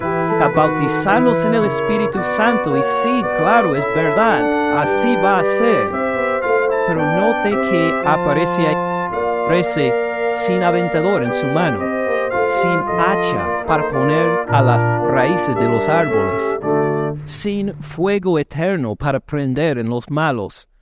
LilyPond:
<<
  \new Staff \with { instrumentName = "trumpet" } { \time 4/4 \tempo 4 = 112 b'2. cis''4 | d''4 cis''4 d''4 e''4 | fis''4 g''4 d''4 e''4 | f''8 a''8 g''4 e''4 a''4~ |
a''4 f''2.~ | f''4 g''4 dis''4 f''4 | dis''4 d''8 c''8 d''4 ais'4 | d''4 e''2 d''4 | }
  \new Staff \with { instrumentName = "horn" } { \time 4/4 g'8 a'8 b'8 a'8 b'4 ais'4 | b'4 cis''4 b'4 a'4~ | a'4 b'2 c''4~ | c''4 d''4 c''2~ |
c''4 d''2.~ | d''2 c''2 | a'4 ais'8 a'8 ais'4 f'4~ | f'4 ais'4 a'8 g'8 fis'4 | }
  \new Staff \with { instrumentName = "trombone" } { \time 4/4 e'4 fis'4 e'2 | fis'2. e'4 | d'2 g'2 | f'8 e'8 d'4 g'4 f'4~ |
f'2 ais'2~ | ais'4 g'2 f'4~ | f'4. dis'8 f'4 d'4~ | d'2 cis'4 a4 | }
  \new Staff \with { instrumentName = "tuba" } { \time 4/4 e4 dis4 e4 cis4 | b4 ais4 b4 cis'4 | d'4 g2 c'8 b8 | a4 b4 c'4 f4~ |
f4 ais2.~ | ais4 b4 c'8 ais8 a8 g8 | f4 ais2 ais,4 | ais4 g4 a4 d4 | }
>>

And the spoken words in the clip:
a bautizarlos en el Espíritu Santo. Y sí, claro, es verdad, así va a ser. Pero note que aparece ahí, aparece sin aventador en su mano, sin hacha para poner a las raíces de los árboles, sin fuego eterno para prender en los malos.